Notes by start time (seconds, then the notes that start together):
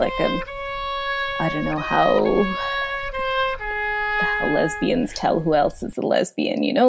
0.00 C5
0.46 C#5
1.76 D#5
2.24 C#5
3.12 C5
3.59 G#4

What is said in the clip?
Like a, um, I don't know how how lesbians tell who else is a lesbian you know?